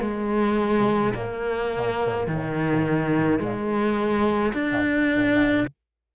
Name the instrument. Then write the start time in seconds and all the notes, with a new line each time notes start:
cello
0.00 G#3
1.14 A#3
2.27 D#3
3.39 G#3
4.53 D4